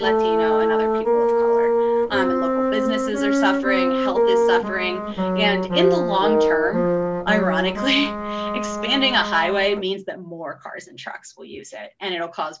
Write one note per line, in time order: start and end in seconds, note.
0.00 1.03 A3
1.03 2.07 A#3
2.10 3.12 C4
3.12 3.62 C#4
3.62 4.13 C4
4.13 4.61 A#3
4.61 5.13 G#3
5.16 5.68 F#3
5.68 6.20 F3
6.20 6.71 D#3
6.71 7.23 F3
7.26 7.74 F#3
7.74 9.81 G#3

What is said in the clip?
Latino and other people of color. Um, and local businesses are suffering, health is suffering. And in the long term, ironically, expanding a highway means that more cars and trucks will use it and it'll cause